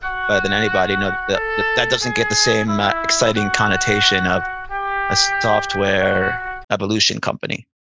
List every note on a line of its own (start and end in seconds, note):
0.02 1.33 F#4
1.33 1.99 A4
2.00 2.67 G#4
2.67 3.33 E4
3.35 4.68 F#4
4.68 5.98 G4
5.98 6.65 F#4